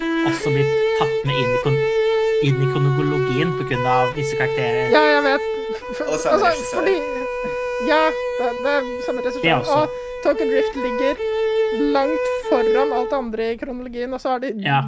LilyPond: \new Staff \with { instrumentName = "violin" } { \time 4/4 \tempo 4 = 145 e'4 a'2 b'4 | a'2 fis'2~ | fis'4 b'4 a'2~ | a'2 b'2~ |
b'1~ | b'1~ | b'4 a'4 b'4 a'4~ | a'4 b'4 a'2 | }